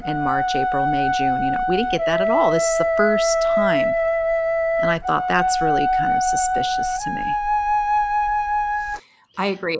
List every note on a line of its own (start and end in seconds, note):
0.00 1.97 F#5
1.97 4.97 E5
5.01 6.97 F#5
6.97 8.97 G#5